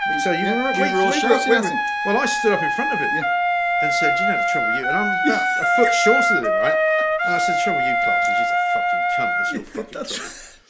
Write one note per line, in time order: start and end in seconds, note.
0.00 1.60 G5
1.62 3.21 G#5
3.21 4.81 F5
4.82 5.61 F#5
5.61 6.41 F5
6.43 7.18 D#5
7.18 9.58 F5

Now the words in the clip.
So you Yeah, were, we were all we shouting we him. Well, I stood up in front of him Yeah. and said, you know the trouble with you?" And I'm about a foot shorter than him, right? And I said, "The trouble with you, Clark, he's just a fucking cunt. That's your fucking that's trouble."